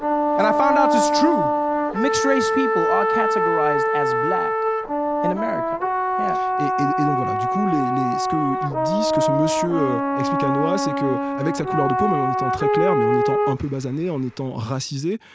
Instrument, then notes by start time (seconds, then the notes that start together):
trombone
0.00 D4
1.94 A4
4.87 D4
5.35 E4
5.80 F#4
8.73 D#4
9.69 C#4
11.63 F#4
12.59 G#4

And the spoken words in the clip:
And I found out it's true. Mixed race people are categorized as black in America. Yeah. Et, et- et donc voilà, du coup, les, les- ce qu'il dit, ce que ce monsieur euh, explique à Noah, c'est que avec sa couleur de peau, même en étant très clair, mais en étant un peu basané, en étant racisé,